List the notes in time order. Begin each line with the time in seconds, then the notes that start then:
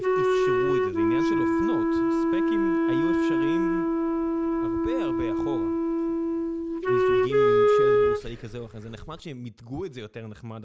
0.00 F#4
0.91 E4
6.82 F#4
7.29 G#4